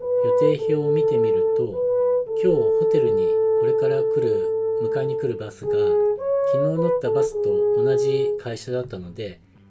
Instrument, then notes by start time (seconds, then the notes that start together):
horn
0.00 B4
0.58 A4
1.72 B4
2.26 A4
5.62 G#4
6.17 C#5
6.74 B4
7.03 A4
7.30 G#4